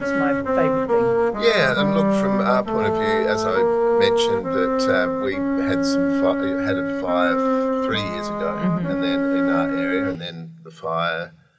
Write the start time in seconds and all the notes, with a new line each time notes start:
0.00 C#4
0.44 C4
0.87 A#3
1.33 G#3
1.74 G3
2.65 A3
3.53 A#3
4.42 C4
5.30 C#4
7.05 C4
7.92 G#3
8.82 C#4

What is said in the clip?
It's my favourite thing. Yeah, and look from our point of view, as I mentioned, that uh, we had some fi- had a fire three years ago, and then in our area, and then the fire